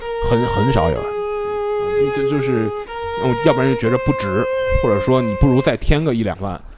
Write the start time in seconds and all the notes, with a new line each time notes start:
0.00 A#4
0.95 G#4
2.87 A#4
3.82 C5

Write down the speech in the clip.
很很少有，啊，就就就是，我要不然就觉着不值，或者说你不如再添个一两万